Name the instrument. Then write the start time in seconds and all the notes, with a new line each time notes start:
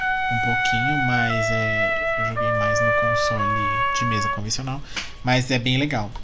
trumpet
0.00 F#5
1.29 E5
2.35 D5
3.37 C#5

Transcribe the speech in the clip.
um pouquinho, mas é, eu joguei mais no console de mesa convencional, mas é bem legal.